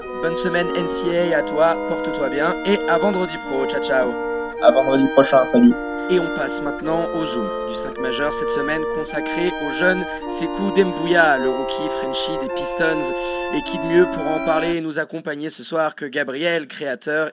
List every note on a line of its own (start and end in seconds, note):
0.00 0.61 B3
0.00 0.59 B3
0.00 1.14 F#4
0.00 1.13 D#5
0.59 1.15 A#3
0.59 1.15 C#4
1.15 2.28 G#3
1.15 3.40 D#4
1.15 2.27 B4
1.15 4.55 F5
2.27 4.58 A#3
2.27 6.79 A#4
3.40 4.53 D4
4.57 5.67 D#4
4.57 5.70 D#4
4.57 5.69 G5
5.67 6.81 D4
5.67 9.07 F4
5.67 6.83 F5
6.81 7.95 A3
6.81 7.94 C5
6.81 7.95 D#5
7.94 9.05 A#3
7.94 11.31 A#4
7.94 9.08 D5
9.05 10.18 D#4
9.05 10.21 D#4
9.05 10.20 G5
10.19 11.32 D4
10.19 11.34 F4
10.19 12.46 A#5
11.31 12.46 E4
11.31 12.47 G4
11.31 13.58 C5
12.46 13.59 F4
12.46 13.60 F4
12.46 14.17 A5
13.59 14.73 C#4
13.59 14.74 E4
13.59 14.74 E5
14.17 14.74 G5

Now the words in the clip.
Bonne semaine NCA à toi, porte-toi bien et à vendredi pro. Ciao ciao. À vendredi prochain. Salut. Et on passe maintenant au Zoom du 5 majeur cette semaine consacré au jeune Sekou Dembouya, le rookie Frenchie des Pistons. Et qui de mieux pour en parler et nous accompagner ce soir que Gabriel, créateur